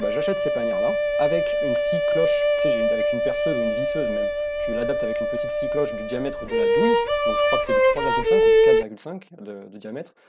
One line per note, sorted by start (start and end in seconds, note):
0.00 6.47 D5
6.49 7.07 A#4
7.07 7.66 D5
7.66 7.95 C5
7.96 8.24 A#4
8.24 8.83 A4